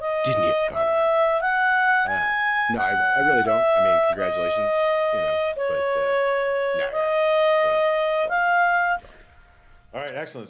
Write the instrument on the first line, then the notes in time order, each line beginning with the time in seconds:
clarinet
0.00 D#5
0.73 E5
1.41 F#5
2.07 G#5
2.76 F#5
3.45 E5
4.16 D#5
5.55 C#5
6.92 D#5
8.29 F5